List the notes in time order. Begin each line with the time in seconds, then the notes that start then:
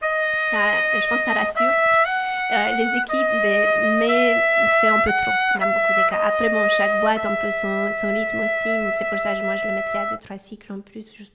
0.01 D#5
1.55 E5
2.05 F#5
3.08 D#5
4.08 E5
5.06 F#5
5.59 E5
6.11 D#5
7.15 E5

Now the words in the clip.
ça je pense que ça rassure. Euh, les équipes, mais c'est un peu trop dans beaucoup de cas. Après, bon, chaque boîte a un peu son, son rythme aussi. C'est pour ça que moi, je le mettrais à deux, trois cycles en plus, juste